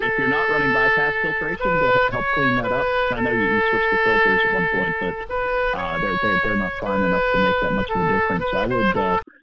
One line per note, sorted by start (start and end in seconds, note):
0.00 1.57 A4
1.59 2.11 B4
2.11 2.63 C#5
2.63 3.16 B4
3.16 5.26 A4
5.29 5.77 B4
5.77 6.82 C#5
6.84 7.89 B4
7.89 8.39 A4
8.39 8.66 B4
8.69 8.94 C5
8.94 9.21 A4